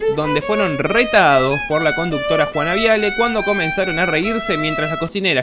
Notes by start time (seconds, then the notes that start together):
0.00 A4
0.23 B4
0.41 C#5
0.84 D#5
1.29 E5
1.50 G#5
1.70 F#5
2.10 D5
2.53 E5
2.96 F#5
3.36 G5
3.79 F#5
4.23 E5